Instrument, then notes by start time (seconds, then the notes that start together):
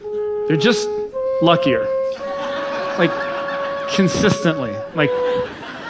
horn
0.00 G#4
1.12 C5
2.18 C#5
4.93 B4